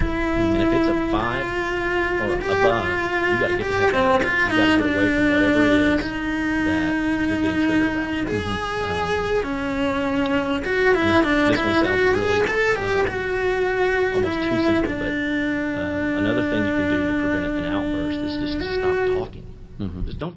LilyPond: \new Staff \with { instrumentName = "cello" } { \time 4/4 \tempo 4 = 100 e'2 f'2 | g'8 f'4. g'8 c'8 f'8 dis'8 | d'2 dis'2~ | dis'4.~ dis'16 gis'2 cis'16~ |
cis'4.~ cis'16 fis'8 e'8 d'8 e'8 fis'16~ | fis'16 gis'8 a'8 g'8 fis'2 e'16~ | e'8. d'2.~ d'16~ | d'2. fis'4 | }